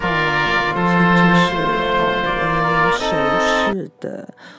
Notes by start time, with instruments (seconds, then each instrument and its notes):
0.00 cello A#3, trombone F4, oboe A#4 D5
0.74 cello F3, oboe A4 C5
1.48 cello A3, oboe C5
2.25 cello A#3, oboe D5
2.63 oboe A#4
2.97 cello C4, trombone D#4, oboe A4 D#5